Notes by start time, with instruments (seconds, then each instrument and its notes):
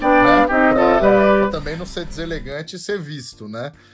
0.00 bassoon B3, clarinet D4, oboe D5, flute G5
0.24 flute F5
0.47 bassoon C4, clarinet D#4, oboe G4, flute D#5
0.76 clarinet F4, oboe A4
0.99 bassoon G3, clarinet G4, oboe B4, flute D5